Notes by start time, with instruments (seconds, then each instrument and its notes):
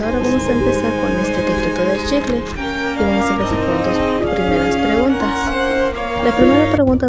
0.00 cello G#3, viola D#4, violin C5 G#5
2.55 cello A#3, viola C#4, violin A#4 G5
2.96 violin F5
3.39 cello C4, viola D#4, violin D#5
3.83 violin G#4
4.22 cello C#4, viola C#4, violin F5
5.08 cello A#3, violin A#4 F#5
5.51 violin C5
5.93 viola A#3, violin C#5 F5
6.36 viola D#4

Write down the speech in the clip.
ahora vamos a empezar con este decreto del chicle y vamos a empezar con dos primeras preguntas. La primera pregunta